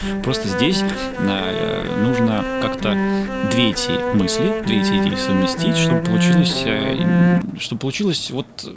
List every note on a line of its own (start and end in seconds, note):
0.01 0.24 G3
0.24 0.47 A3
0.47 0.70 B3
0.70 0.93 G3
0.94 1.14 C4
1.14 1.38 B3
1.39 1.85 A3
1.86 2.32 B3
2.32 2.78 C4
2.79 3.26 G3
3.26 3.73 C4
3.74 4.17 B3
4.17 4.63 A3
4.65 5.10 G3
5.10 5.57 C4
5.57 6.02 E3
6.02 6.49 F3
6.52 6.97 C3
6.97 7.42 F3